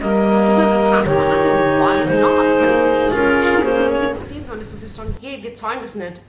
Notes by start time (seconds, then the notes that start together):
0.00 G3 A#3 A#4 D#5
1.03 D#3 D#4 G4 C#5
2.07 G#3 G#4 C5
2.59 A#3
3.11 C#4 F4 A#4
3.61 A#3 C#4 C5
3.88 C#5